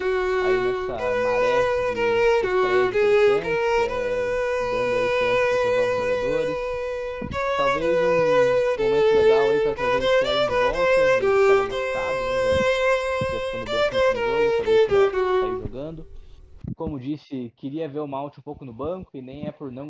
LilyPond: \new Staff \with { instrumentName = "violin" } { \time 4/4 \tempo 4 = 123 fis'2 b'2 | ais'4 fis'4 gis'4 ais'4 | b'1~ | b'2. cis''4 |
b'2 a'2 | b'8 c''8 d''8 b'8 c''4 g'4 | c''1 | d''8 c''8 ais'4 a'8 g'8 fis'4 | }